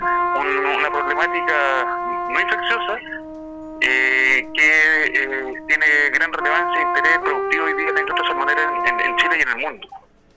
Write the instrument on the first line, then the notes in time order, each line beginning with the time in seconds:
trombone
0.01 F4
0.43 G4
0.86 F4
2.98 D#4
6.38 F4
7.22 G4
8.10 F4